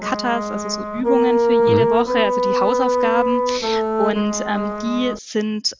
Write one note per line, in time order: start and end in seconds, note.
0.00 1.03 G#3
1.03 2.05 A#3
2.05 3.60 B3
3.61 4.12 A3
4.12 5.16 G#3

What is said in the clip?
Cutters, also so Übungen für jede mhm. Woche, also die Hausaufgaben. Und ähm, die sind